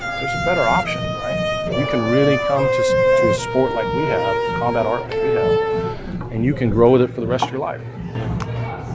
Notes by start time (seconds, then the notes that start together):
0.00 F5
0.84 D#5
1.71 D5
2.55 C5
3.37 A#4
5.09 A4